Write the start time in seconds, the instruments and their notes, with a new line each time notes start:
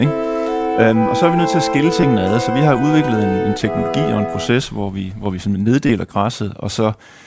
0.00 bassoon C4, clarinet E4, violin A4, flute E5
0.46 flute F#5
0.90 bassoon B3, violin B4, flute G5
1.33 bassoon A3, violin C5
1.78 bassoon B3, violin A4, flute F#5
2.25 violin C5
2.67 bassoon B2, clarinet D#4, violin B4
3.14 violin A4
3.59 bassoon E3, clarinet B3, violin G#4, flute E5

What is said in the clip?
Ikke? Um, og så er vi nødt til at skille tingene ad, så vi har udviklet en, en teknologi og en proces, hvor vi, hvor vi simpelthen neddeler græsset, og så